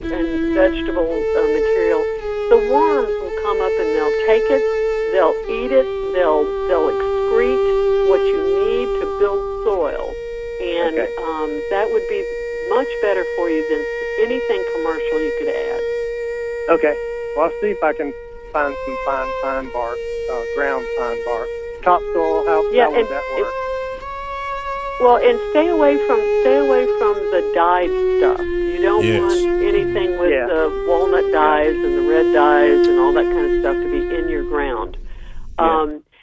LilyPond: \new Staff \with { instrumentName = "viola" } { \time 4/4 \tempo 4 = 55 e'4 a'4 gis'4 a'4~ | a'4 g'2.~ | g'4 ais'2.~ | ais'1~ |
ais'4 c''4 ais'2 | gis'4 c''4 cis''4 gis'4~ | gis'4. fis'8 f'2 | g'4 f'2. | }